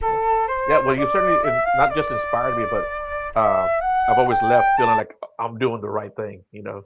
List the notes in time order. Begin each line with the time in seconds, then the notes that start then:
0.01 A4
0.47 C5
0.97 D5
1.43 E5
1.65 F5
1.89 D5
3.34 E5
3.80 F#5
4.30 G5
4.77 A5